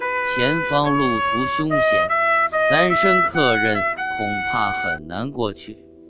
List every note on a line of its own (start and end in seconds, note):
0.00 0.83 B4
0.84 1.67 C#5
1.70 2.09 D#5
2.09 2.50 E5
2.52 2.89 D#5
2.89 3.30 E5
3.34 3.74 F#5
3.74 3.95 E5
3.97 4.98 F#5